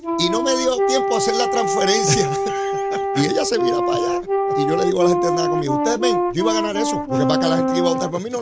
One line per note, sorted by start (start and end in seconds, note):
0.00 0.71 E4
0.72 3.51 G4
3.51 4.22 F4
4.23 4.93 G4
4.93 5.63 F4
5.63 5.97 D4
5.97 6.32 F4
6.34 6.70 E4
6.70 7.05 D4
7.05 8.11 C4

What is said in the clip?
y no me dio tiempo a hacer la transferencia. y ella se vira para allá. Y yo le digo a la gente nada conmigo, ustedes ven, yo iba a ganar eso. Lo que pasa es que a la gente que iba a votar por mí no